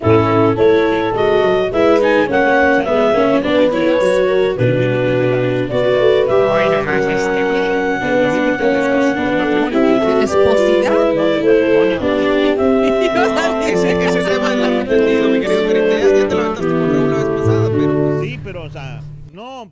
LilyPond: <<
  \new Staff \with { instrumentName = "clarinet" } { \time 4/4 \tempo 4 = 105 a'4 cis''4 dis''4 e''8 gis''8 | fis''4 e''4 d''8 cis''4. | b'2 d''4 e''4 | fis''1~ |
fis''4 e''4 d''4 e''8 d''8 | c''4 d''4 e''2 | d''2 c''4 d''8 c''8 | b'8 a'8 g'2 fis'4 | }
  \new Staff \with { instrumentName = "horn" } { \time 4/4 e'4 a'2 b'4 | cis''4 b'8 cis''8 b'4. ais'8 | fis'2 b'2 | ais'2 b'4 cis''4 |
b'8 a'8 g'8 a'8 b'2 | a'4 g'2 a'4~ | a'4 g'8 f'8 e'4 d'4~ | d'4 e'2 d'4 | }
  \new Staff \with { instrumentName = "viola" } { \time 4/4 cis'4 e'4 fis'4 e'8 dis'8 | cis'4 b8 cis'8 d'8 e'8 fis'4 | d'2 fis'4 g'4 | cis'2 d'4 cis'4 |
d'4 e'8 fis'8 g'8 f'8 e'4~ | e'4 d'4 c'2~ | c'4 b4 c'4 a4 | g8 a8 b4 a2 | }
  \new Staff \with { instrumentName = "tuba" } { \time 4/4 a,4 a4 gis8 fis8 gis4 | ais4 gis8 ais8 b4 fis4 | b,2 b8 a8 g4 | fis2 b4 ais4 |
b4 c'4 g4 gis4 | a4 b4 c'4 a4 | f4 g4 a4 fis4 | g8 fis8 e8 d8 cis8 a,8 d4 | }
>>